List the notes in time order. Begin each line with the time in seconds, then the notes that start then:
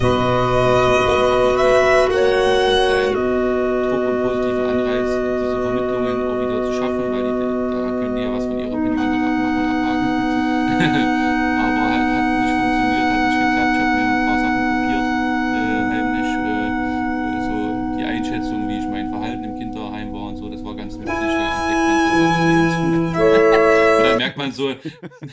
0.00 B2 F#4 B4 D#5
1.06 B3
1.56 E5
2.09 A#3 C#5 F#5
3.14 B3 B4 D#5
8.69 D#4
8.96 F#5
21.05 E4 G#5
22.11 E3
23.13 A3 C#5 E5